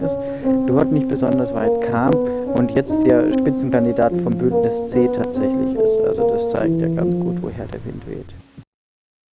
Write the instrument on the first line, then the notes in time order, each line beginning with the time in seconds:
tuba
0.00 C#4
0.43 C4
1.21 C#4
1.61 A#3
2.06 B3
2.46 C#4
2.89 D#4
3.30 C4
3.70 C#4
4.10 F3
4.50 A#3
4.92 B3
5.34 C4
5.75 A3
6.17 A#3
6.60 E3
6.99 F3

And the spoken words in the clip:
ist, dort nicht besonders weit kam und jetzt der Spitzenkandidat vom Bündnis C tatsächlich ist. Also das zeigt ja ganz gut, woher der Wind weht.